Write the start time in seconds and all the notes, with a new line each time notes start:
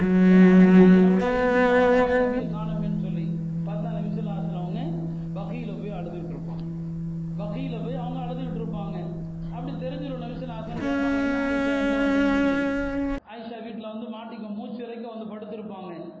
0.00 F#3
1.20 B3
2.39 E3
10.81 C#4